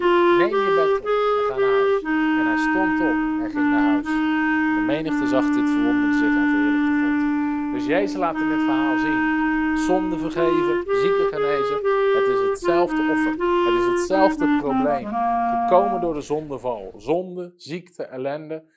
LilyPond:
\new Staff \with { instrumentName = "clarinet" } { \time 4/4 \tempo 4 = 119 f'4 g'4 gis'4 g'4 | dis'2. d'4 | dis'2 d'2~ | d'1~ |
d'8 dis'2.~ dis'8~ | dis'8 f'4 g'4 gis'4 g'8~ | g'4 f'8 dis'4 f'4. | dis'8 d'8 c'8 ais16 gis16 ais2 | }